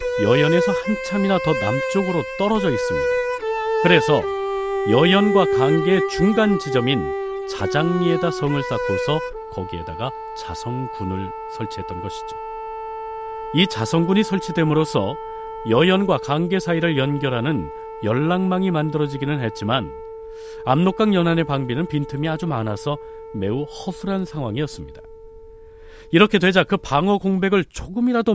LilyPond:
\new Staff \with { instrumentName = "violin" } { \time 4/4 \tempo 4 = 71 b'4 c''2 b'4 | a'4 g'2.~ | g'4 fis'4 b'4 a'4~ | a'1~ |
a'1~ | a'1~ | a'1~ | a'1 | }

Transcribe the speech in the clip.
여연에서 한참이나 더 남쪽으로 떨어져 있습니다. 그래서 여연과 강계 중간 지점인 자장리에다 성을 쌓고서 거기에다가 자성군을 설치했던 것이죠. 이 자성군이 설치됨으로써 여연과 강계 사이를 연결하는 연락망이 만들어지기는 했지만 압록강 연안의 방비는 빈틈이 아주 많아서 매우 허술한 상황이었습니다. 이렇게 되자 그 방어 공백을 조금이라도